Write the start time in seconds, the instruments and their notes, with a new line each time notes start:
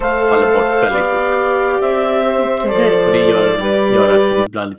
0.00 bassoon A3, viola A4, saxophone C5, clarinet F5
0.87 bassoon B3, viola G4, saxophone D5
1.80 bassoon C4, clarinet E5
2.24 saxophone C5
2.67 bassoon F3, viola A4, clarinet D5
3.58 bassoon G3, viola G4, saxophone B4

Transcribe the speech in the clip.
faller bort väldigt fort. Precis. Och det gör, gör att ibland